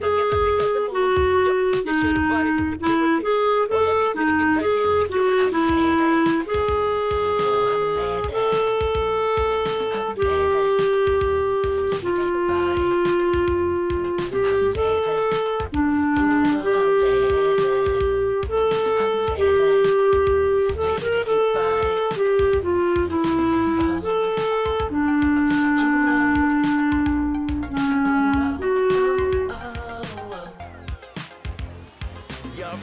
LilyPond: \new Staff \with { instrumentName = "clarinet" } { \time 4/4 \tempo 4 = 65 gis'4 fis'4 dis'4 e'8 gis'8 | a'8 dis'8 gis'8 fis'8 e'4 gis'4~ | gis'4 a'2 g'4~ | g'4 f'2~ f'8 g'8 |
a'4 d'4 g'2 | a'4 g'4. a'16 ais'16 a'4 | g'8 f'8 e'4 a'4 d'4~ | d'2 cis'4 fis'4 | }